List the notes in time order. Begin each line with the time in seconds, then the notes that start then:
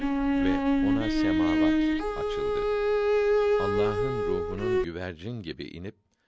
0.00 C#4
1.00 D#4
1.99 G#4
4.58 F#4